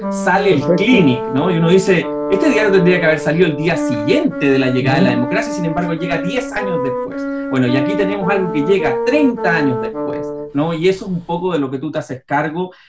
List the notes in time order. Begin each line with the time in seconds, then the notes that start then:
0.00 G3
0.32 F#3
0.58 D3
0.86 A3
1.99 D3
3.70 D4
4.28 C#4
4.82 D4
5.96 C#4
6.56 B3
7.08 C#4
7.65 D4
8.20 A3
8.77 A#3
9.35 A3
9.91 D3